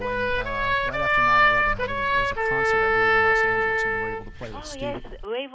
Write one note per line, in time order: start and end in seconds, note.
0.00 0.44 B4
0.44 0.91 C#5
0.92 1.75 D5
1.78 1.87 B4
1.87 2.34 C#5
2.35 4.24 A4